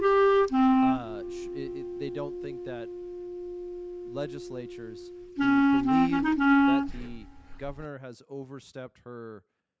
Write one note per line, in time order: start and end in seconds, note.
0.00 0.49 G4
0.49 0.98 C4
0.98 5.37 F4
5.37 5.84 C#4
5.84 6.08 C4
6.08 6.21 C#4
6.22 6.34 D#4
6.36 6.85 C#4